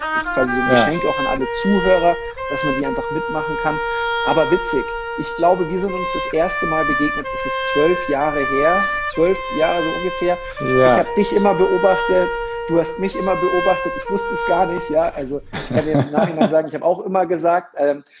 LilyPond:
\new Staff \with { instrumentName = "oboe" } { \time 4/4 \tempo 4 = 128 dis'8 f'8 g'4 c''4 ais'4~ | ais'4 c''4 ais'2~ | ais'1~ | ais'8 c''4 d''2 c''8~ |
c''4. d''2 c''8~ | c''2~ c''8 d''4 ais'8~ | ais'1 | c''2 ais'2 | }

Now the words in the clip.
Das ist quasi so ein ja. Geschenk auch an alle Zuhörer, dass man die einfach mitmachen kann. Aber witzig. Ich glaube, wir sind uns das erste Mal begegnet. Es ist zwölf Jahre her, zwölf Jahre so ungefähr. Ja. Ich habe dich immer beobachtet du hast mich immer beobachtet, ich wusste es gar nicht, ja. Also ich kann dir im Nachhinein sagen, ich habe auch immer gesagt, ähm,